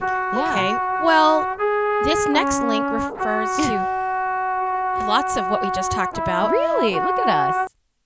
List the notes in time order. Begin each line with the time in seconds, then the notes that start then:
0.00 F#4
1.59 G#4
2.34 C#4
3.19 F#4
6.13 E4
6.93 F#4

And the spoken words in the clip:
Yeah. Okay. Well, this next link refers to lots of what we just talked about. Really? Look at us.